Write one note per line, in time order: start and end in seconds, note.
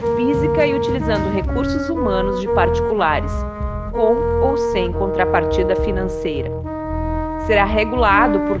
0.00 0.98 A#3
0.98 1.45 D#4
1.45 1.94 C#4
1.94 2.43 B3
2.45 2.94 A#3
2.96 3.92 G#3
3.92 4.90 A#3
4.91 6.63 D#3
6.63 8.09 D#4
8.09 8.58 D4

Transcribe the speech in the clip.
física e utilizando recursos humanos de particulares, com ou sem contrapartida financeira. Será regulado por